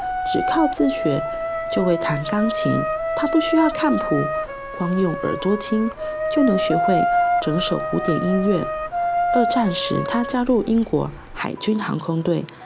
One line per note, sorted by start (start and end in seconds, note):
0.00 0.74 F#5
0.76 2.24 E5
2.24 2.96 D#5
2.96 3.70 E5
3.70 4.44 D#5
4.46 5.94 C#5
5.96 6.69 D#5
6.69 7.41 F5
7.41 8.89 D#5
8.90 9.63 F5
9.63 10.37 C#5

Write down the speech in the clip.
只靠自学就会弹钢琴。他不需要看谱，光用耳朵听就能学会整首古典音乐。二战时，他加入英国海军航空队，